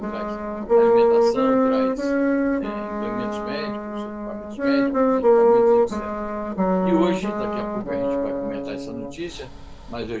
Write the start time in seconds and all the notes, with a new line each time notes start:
0.00 G#3
0.68 A#3
1.33 C4
1.96 C#4
2.61 G#3
4.57 C#4
4.93 C4
5.21 A#3
5.90 G#3
6.56 F#3
7.21 G#3
7.84 C#3